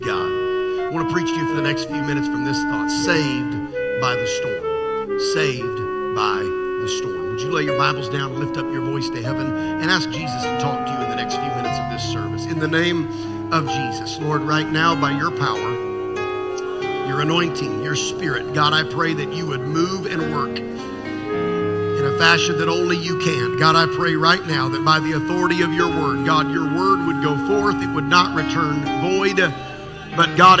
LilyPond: \new Staff \with { instrumentName = "clarinet" } { \time 4/4 \tempo 4 = 65 fis'4 e'4 d'2 | b'4 a'8 g'8 fis'2~ | fis'4 e'4 dis'4 b4~ | b4 e'2~ e'8 dis'8 |
cis'8 fis'2.~ fis'8~ | fis'2. gis'4~ | gis'4 fis'4. e'8 dis'4 | cis'1 | }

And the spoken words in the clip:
God. I want to preach to you for the next few minutes from this thought saved by the storm. Saved by the storm. Would you lay your Bibles down and lift up your voice to heaven and ask Jesus to talk to you in the next few minutes of this service? In the name of Jesus, Lord, right now, by your power, your anointing, your spirit, God, I pray that you would move and work in a fashion that only you can. God, I pray right now that by the authority of your word, God, your word would go forth, it would not return void, but God,